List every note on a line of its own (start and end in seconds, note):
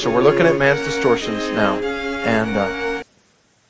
0.00 0.61 C#3
0.00 0.59 F4
0.00 0.61 G#4
0.00 0.60 C#5
0.59 1.21 A#3
0.59 1.20 C#4
0.59 1.21 A#4
0.59 1.19 F#5
1.19 1.82 C4
1.19 1.81 D#4
1.19 2.42 G#4
1.19 1.80 D#5
1.81 3.02 C#4
1.81 2.41 C#4
1.81 2.42 F5
2.41 3.02 A#3
2.41 3.02 A#4
2.41 3.02 F#5